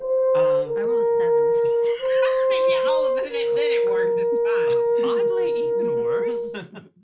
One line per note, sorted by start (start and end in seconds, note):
0.00 0.66 C5
0.66 1.99 A#4
1.99 3.30 C5
3.30 6.62 A#4